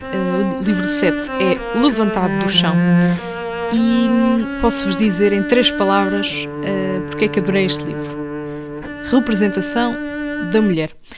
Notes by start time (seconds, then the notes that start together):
0.00 C4
0.65 D4
1.26 C4
1.56 A#3
1.90 A3
2.20 G3
2.53 F3
3.17 A#3
3.76 C4
4.40 C#4
5.05 D4
6.30 D3
8.85 D4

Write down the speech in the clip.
o livro 7 é Levantado do Chão e hum, posso-vos dizer em três palavras uh, porque é que adorei este livro. Representação da mulher.